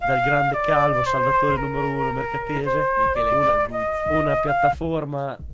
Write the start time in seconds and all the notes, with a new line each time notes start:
0.00 F5
0.53 D5
1.05 C5
1.56 A#4
2.65 C5
3.14 D5
3.70 D#5
4.47 F5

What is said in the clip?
dal grande calvo, saldatore numero uno mercatese, Michele una, una piattaforma,